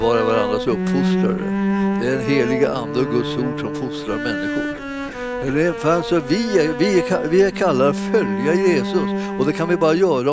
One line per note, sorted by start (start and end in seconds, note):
0.00 0.66 B3
0.70 1.38 F#3
1.40 2.04 G3
2.04 2.72 A3
2.72 4.08 D3
4.08 4.76 D4
4.78 5.12 C#4
5.12 5.46 B3
5.49 6.16 A#3
6.16 7.50 B3
7.50 10.19 G3